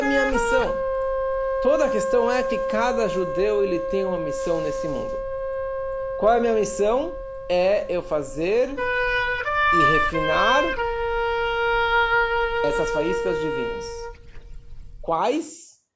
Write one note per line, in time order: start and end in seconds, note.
0.00 0.32 G#4
0.32 0.65 A#4
0.65 8.74 C5
8.77 9.44 B4
9.44 10.12 D5
10.13 10.77 C5
10.77 14.14 A#4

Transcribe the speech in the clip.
a minha missão? Toda a questão é que cada judeu ele tem uma missão nesse mundo. Qual é a minha missão? É eu fazer e refinar essas faíscas divinas. Quais?